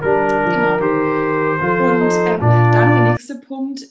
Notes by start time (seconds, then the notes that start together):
0.00 G3 D4 A#4
0.45 F3
0.80 D#3 G4 C5
1.61 F3 F4 A4
1.99 D#4
2.39 A#2 D4 F4 D5